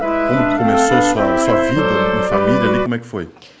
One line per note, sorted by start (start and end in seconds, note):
0.00 0.59 G#3
0.00 0.30 E4
0.00 0.57 B4
0.00 0.57 E5
0.33 0.60 D4
0.57 0.88 A3
0.57 0.88 C4
0.57 1.15 A4
0.57 1.14 F5
0.88 1.16 B3
0.88 1.16 D4
1.15 1.74 C4
1.15 1.74 E4
1.15 1.44 G4
1.15 1.72 E5
1.45 2.30 C5
1.74 2.31 F#3
1.74 2.29 A4
1.74 2.86 D5
2.29 2.86 G3
2.29 2.58 G4
2.29 2.86 B4
2.59 2.86 F#4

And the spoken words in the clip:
como começou a sua, sua vida em família ali, como é que foi?